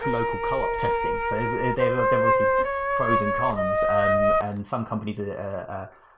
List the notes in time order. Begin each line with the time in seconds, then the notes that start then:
0.00 A#4
1.78 C5
2.64 C#5
3.54 D#5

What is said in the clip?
local co-op testing. So there's, there are obviously pros and cons, um, and some companies are, are, are,